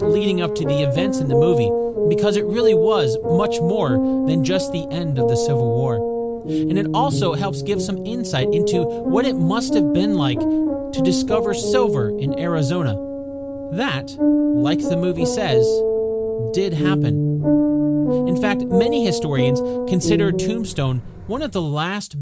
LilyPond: \new Staff \with { instrumentName = "tuba" } { \time 4/4 \tempo 4 = 93 gis4 cis'8 c'8 ais4 gis4 | a4 ais4 c'4 cis'4 | ais2 dis4 cis4 | fis4 gis8 ais8 c'4 d'4 |
dis'8 cis'8 c'8 ais8 gis4 cis'4~ | cis'2 d'4 cis'8 b8 | a2 d4 d'4 | b4 ais4 b4 e8 fis8 | }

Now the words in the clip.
leading up to the events in the movie, because it really was much more than just the end of the Civil War. And it also helps give some insight into what it must have been like to discover silver in Arizona. That, like the movie says, did happen. In fact, many historians consider Tombstone one of the last